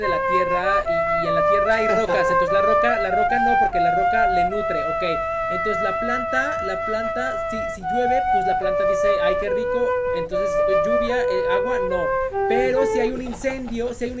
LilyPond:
\new Staff \with { instrumentName = "flute" } { \time 4/4 \tempo 4 = 146 c''4. d''8 e''4 d''4 | e''4 c''4 d''4 e''8 f''8 | g''4 f''2 e''4~ | e''1~ |
e''2. fis''4~ | fis''4 d''2 b'4~ | b'4 d''2 b'4~ | b'4 c''4 g'4 a'4 | }